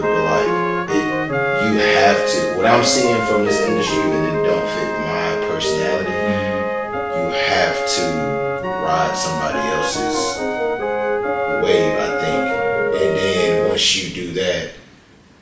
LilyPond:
<<
  \new Staff \with { instrumentName = "trumpet" } { \time 4/4 \tempo 4 = 139 c''4 cis''4 dis''4 f''4 | dis''2 f''2 | dis''8 cis''8 c''8 cis''8 c''2~ | c''4 dis''2. |
f''1 | ais''2 gis''4 fis''4~ | fis''2 f''4 dis''4 | f''2 dis''2 | }
  \new Staff \with { instrumentName = "horn" } { \time 4/4 gis'2 ais'8 c''8 cis''4 | c''2 cis''4. c''8 | ais'8 gis'8 g'4 gis'2~ | gis'4 ais'4 c''2 |
cis''1~ | cis''2~ cis''8 b'8 ais'4 | gis'8 ais'8 c''4 cis''4 c''4 | cis''2. c''4 | }
  \new Staff \with { instrumentName = "trombone" } { \time 4/4 dis'4 f'4 fis'4 gis'4~ | gis'2. f'4 | ais4 dis'2.~ | dis'2 gis'2~ |
gis'1 | fis'2 f'4 fis'8 f'8 | dis'4 gis'2.~ | gis'4 ais'2 gis'4 | }
  \new Staff \with { instrumentName = "tuba" } { \time 4/4 gis4 f4 dis4 cis4 | gis2 cis'8 c'8 ais8 gis8 | g8 f8 dis4 gis2~ | gis4 g4 gis2 |
cis'2. cis4 | fis2 cis'4 dis'8 cis'8 | c'8 ais8 gis4 cis'4 gis4 | cis'8 c'8 ais8 gis8 g4 gis4 | }
>>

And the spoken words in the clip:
it, but like it, you have to. What I'm seeing from this industry, and it don't fit my personality. Mm-hmm. You have to ride somebody else's wave, I think, and then once you do that,